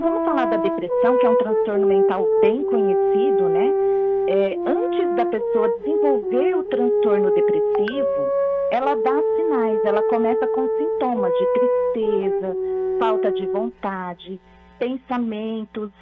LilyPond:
\new Staff \with { instrumentName = "horn" } { \time 4/4 \tempo 4 = 140 e'2 b'4. a'8 | g'4 a'4 g'2~ | g'2~ g'8 f'4.~ | f'8 ais'4 gis'4 fis'4 gis'8~ |
gis'2~ gis'8 cis''4.~ | cis''8 a'2.~ a'8~ | a'2 b'2 | a'8 g'8 fis'2. | }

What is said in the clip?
vamos falar da depressão, que é um transtorno mental bem conhecido, né? É, antes da pessoa desenvolver o transtorno depressivo, ela dá sinais, ela começa com sintomas de tristeza, falta de vontade, pensamentos